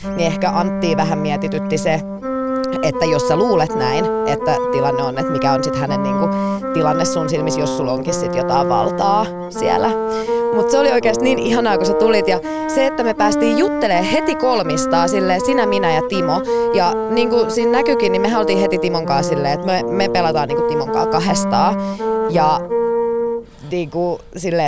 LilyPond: \new Staff \with { instrumentName = "bassoon" } { \time 4/4 \tempo 4 = 82 g2. c'4 | b4 a4 b4 c'4 | g4 c'4 c4 f4~ | f4 a4 ais4 ais,4 |
dis4 dis'4 d'4 dis'4 | c'4 b4 c'8 ais8 a4 | ais4 dis4 f4 ais,4 | ais8 a8 g4 a8 f8 ais4 | }